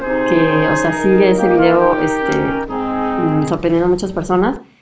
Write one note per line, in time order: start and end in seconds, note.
0.00 0.44 C3
0.00 1.35 D#4
0.00 1.34 G#4
0.00 0.88 C5
0.44 0.88 C#3
0.90 2.67 D#3
0.90 2.67 A#4
1.35 1.79 A#3
1.35 1.58 G4
1.58 1.78 F4
1.78 2.21 D#4
1.78 2.66 G4
2.21 2.65 C#4
2.67 3.56 G#2
2.67 3.56 C4
2.67 3.56 D#4
2.67 3.55 G#4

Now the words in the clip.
que, o sea, sigue ese video este, mm, sorprendiendo a muchas personas